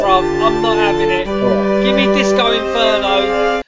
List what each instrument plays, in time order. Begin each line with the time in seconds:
0.00 cello D3, viola F4, violin G4 A5
0.62 violin A4
1.24 cello G3, viola G4, violin B4 D5
2.44 cello C4, violin C5 D#5
3.02 viola G#4, violin D5 F5